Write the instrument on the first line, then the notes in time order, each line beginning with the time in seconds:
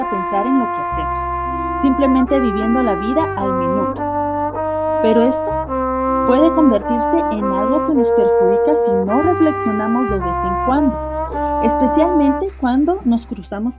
trombone
0.00 F4
2.27 G4
3.39 C4
3.96 D4
4.55 D#4
5.67 C4
6.81 D4
7.39 C4
7.92 A#3
9.09 G4
10.19 F4
10.74 D#4
11.32 D4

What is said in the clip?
a pensar en lo que hacemos simplemente viviendo la vida al minuto. Pero esto puede convertirse en algo que nos perjudica si no reflexionamos de vez en cuando, especialmente cuando nos cruzamos